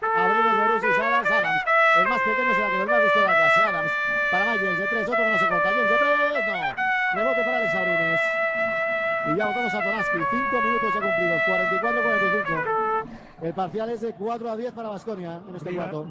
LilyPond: \new Staff \with { instrumentName = "trumpet" } { \time 4/4 \tempo 4 = 147 a'2 b'8 cis''8 d''8 fis''8 | e''4 c''2 d''4 | e''4 d''2.~ | d''8 e''4 d''2 e''8 |
fis''16 g''16 fis''4 e''2~ e''8~ | e''2. fis''4 | e''8 d''8 cis''2 e''4~ | e''4 d''4. cis''16 b'16 a'4 | }